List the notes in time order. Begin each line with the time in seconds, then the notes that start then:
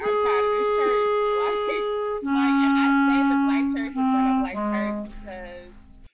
0.00 G#4
2.22 C#4
3.92 C4
4.50 G#3